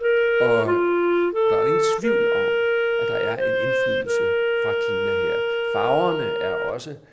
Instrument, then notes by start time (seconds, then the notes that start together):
clarinet
0.00 A#4
0.65 F4
1.32 A4
2.02 A#4
3.36 C5
4.05 A#4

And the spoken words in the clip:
Og der er ingen tvivl om, at der er en indflydelse fra Kina her. Farverne er også